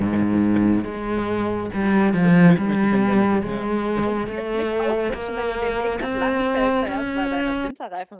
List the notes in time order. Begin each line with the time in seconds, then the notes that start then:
0.00 G#2
0.84 G#3
1.73 G3
2.13 F3
2.58 G3
3.42 G#3
4.27 A3
5.13 A#3
6.01 C4
6.87 C#4